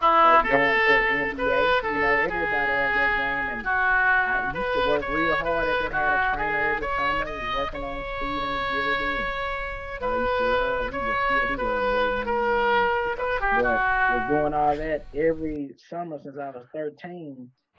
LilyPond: \new Staff \with { instrumentName = "oboe" } { \time 4/4 \tempo 4 = 132 e'4 a'2 b'4 | a'4 gis'2. | fis'2 b'4 cis''4 | b'4 fis'4 gis'4 cis''4 |
dis''4 cis''2.~ | cis''2 b'2 | cis''4. b'4. ais'4~ | ais'4 b'8 g'8 fis'2 | }